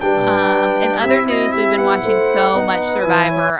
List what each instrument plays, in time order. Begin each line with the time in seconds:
0.00 tuba G3, trombone D4, horn B4, trumpet G5
0.99 tuba C4, trombone E4, horn G4, trumpet E5
1.28 horn F#4, trumpet D#5
1.51 horn G4, trumpet E5
1.77 tuba B3, trumpet F#5
2.01 tuba A3, horn C5
2.52 tuba B3, trombone D#4, horn B4
3.00 tuba E3, trombone E4, trumpet G#5
3.27 horn C#5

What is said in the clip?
Um, Um, in other news, we've been watching so much Survivor.